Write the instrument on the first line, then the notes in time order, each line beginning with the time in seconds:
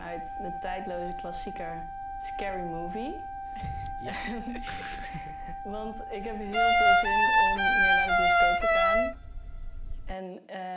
violin
0.00 G5
6.53 F5
7.04 A5
7.57 G5
8.08 F5
8.61 E5